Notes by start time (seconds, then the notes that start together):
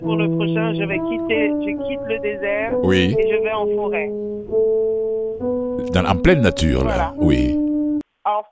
0.01 E3
0.91 E4
1.33 D4
1.77 C#4
2.69 B3
3.11 A3
3.56 G#3
4.50 A3
5.40 B3
6.27 C#4
7.16 D4